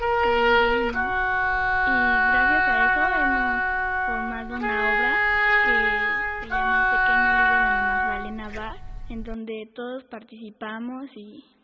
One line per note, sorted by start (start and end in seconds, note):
0.00 0.92 A#4
0.93 4.60 F#4
4.60 6.45 G#4
6.50 8.34 F#4